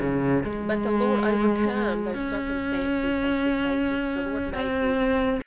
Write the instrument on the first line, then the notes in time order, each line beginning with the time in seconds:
cello
0.00 C#3
0.43 G#3
2.14 C#4
4.53 C4